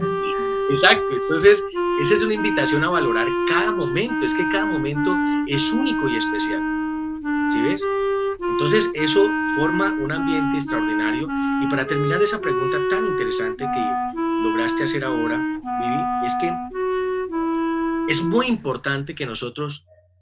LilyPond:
\new Staff \with { instrumentName = "clarinet" } { \time 4/4 \tempo 4 = 104 g'2. f'4 | dis'4 f'2 dis'4~ | dis'8 d'4 dis'2~ dis'8~ | dis'8 d'4 g'4 f'4 dis'8~ |
dis'4. cis'4 dis'4 cis'8~ | cis'8 gis'4 fis'2 b8~ | b8 e'4. dis'4 b4~ | b4 fis'4 e'2 | }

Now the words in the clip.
Exacto, entonces esa es una invitación a valorar cada momento, es que cada momento es único y especial, ¿sí ves? Entonces eso forma un ambiente extraordinario y para terminar esa pregunta tan interesante que lograste hacer ahora, Vivi, es que es muy importante que nosotros